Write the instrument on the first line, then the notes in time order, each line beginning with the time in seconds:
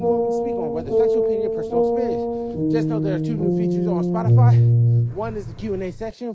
tuba
0.00 A#3
0.89 A3
1.70 A#3
2.54 D#3
3.40 F3
4.24 A#2